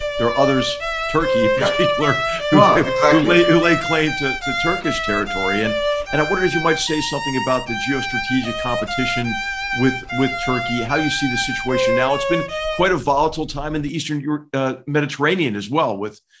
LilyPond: \new Staff \with { instrumentName = "violin" } { \time 4/4 \tempo 4 = 149 d''2 e''4 c''4 | d''4 e''4 d''4 c''4 | d''4 e''8 f''8 g''4 f''4 | e''4 f''4 d''4 g''4~ |
g''4 ais''2 g''4~ | g''4 dis''4 f''4 g''4~ | g''4 f''2 g''4~ | g''4 c''4 cis''4 dis''4 | }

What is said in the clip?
there are others, Turkey in particular, yeah. who, well, exactly. who, lay, who lay claim to, to Turkish territory. And and I wondered if you might say something about the geostrategic competition with with Turkey, how you see the situation now. It's been quite a volatile time in the Eastern uh, Mediterranean as well, with